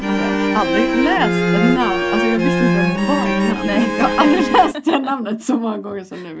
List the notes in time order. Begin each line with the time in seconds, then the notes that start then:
0.00 G3 D4 A#4 G5
0.59 C4 E4 C5
0.91 A#4
1.16 F3 F4 G#4 F5
1.77 A#3 C#5 G5
2.36 F3 C5 G#5
2.83 C#5
2.96 G3 D#4 A#5
3.26 G5
3.39 A#5
3.53 G#3 C5 G#5